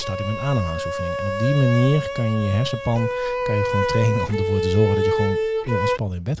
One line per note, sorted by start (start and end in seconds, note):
0.00 2.95 C#5
2.95 4.28 B4
4.31 5.65 A4
5.67 5.98 B4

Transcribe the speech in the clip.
start ik met ademhalingsoefeningen. En op die manier kan je je hersenpan kan je gewoon trainen om ervoor te zorgen dat je gewoon weer ontspannen in bed